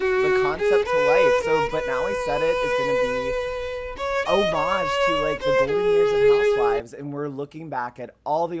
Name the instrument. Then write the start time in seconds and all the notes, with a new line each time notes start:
violin
0.00 F#4
0.58 G#4
0.85 B4
1.41 A#4
1.69 B4
3.97 C#5
4.25 D#5
4.53 C#5
5.41 C5
5.67 G#4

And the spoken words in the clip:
the concept to life. So, but now I said it is going to be homage to like the golden years of Housewives, and we're looking back at all the